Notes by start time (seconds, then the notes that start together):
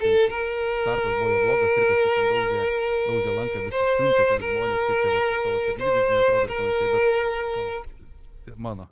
0.00 A4
0.29 A#4
3.71 C5
4.40 A#4
5.79 C5
6.47 A#4